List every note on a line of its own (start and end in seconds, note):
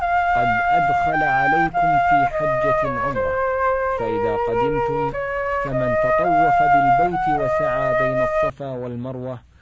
0.00 1.12 F5
1.12 1.69 G5
1.73 2.30 F5
2.30 2.84 D#5
2.84 3.12 C#5
3.14 3.98 C5
3.98 5.11 A#4
5.13 5.69 C#5
5.71 6.24 D#5
6.24 7.09 F5
7.10 7.37 F#5
7.37 8.50 D#5